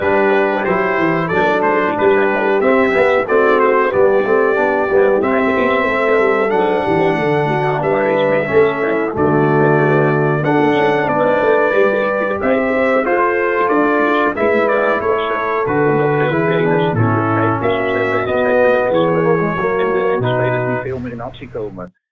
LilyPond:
<<
  \new Staff \with { instrumentName = "trumpet" } { \time 4/4 \tempo 4 = 92 b'4 c''4 d''8 c''8 b'4 | e''4 d''8 c''8 d''2 | e''2 fis''2 | e''2 d''2 |
fis''4 d''2 e''4 | c''4 d''4 e''8 d''8 cis''4 | b'2 a'4 e''4 | dis''4 cis''2 b'4 | }
  \new Staff \with { instrumentName = "horn" } { \time 4/4 g'2 a'4 g'4~ | g'4 fis'4 g'2~ | g'4 a'4. g'8 a'8 fis'8 | b'4 a'8 e'8 fis'2 |
a'4 b'2 c''4 | a'2 b'4 a'4~ | a'4 gis'4 e'4 fis'4~ | fis'4 gis'4 fis'2 | }
  \new Staff \with { instrumentName = "trombone" } { \time 4/4 d'4 e'4 d'2 | c'8 b8 c'4 b8 c'8 d'8 b8 | c'2 d'2~ | d'4 cis'4 a2 |
d'2 g'2 | f'2 e'2 | fis'4 e'8 d'8 cis'2 | b4. ais16 gis16 ais4 dis'4 | }
  \new Staff \with { instrumentName = "tuba" } { \time 4/4 g4 fis8 e8 fis4 g4 | c'8 b8 a4 g8 a8 b8 g8 | c'8 b8 a8 g8 fis8 e8 d4 | g4 a4 d2 |
d'8 cis'8 b8 a8 g4 c'4 | f'4 d'4 gis4 a4 | d4 e4 a,4 ais4 | b4 e4 fis4 b,4 | }
>>